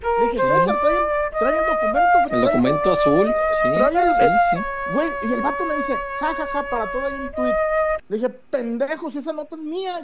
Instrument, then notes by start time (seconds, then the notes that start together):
flute
0.02 A#4
0.37 C5
0.66 D5
1.32 D#5
1.93 F5
2.29 D#5
2.45 E5
2.63 D5
3.25 D#5
3.93 F5
4.55 C#5
7.33 D#5